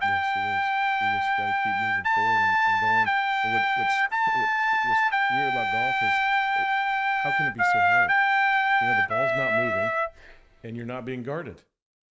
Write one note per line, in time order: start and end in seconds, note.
0.00 2.04 G5
2.04 3.05 A5
3.05 4.08 G5
4.11 5.11 A5
5.11 7.55 G5
7.58 8.08 F5
8.08 9.09 G5
9.09 10.12 E5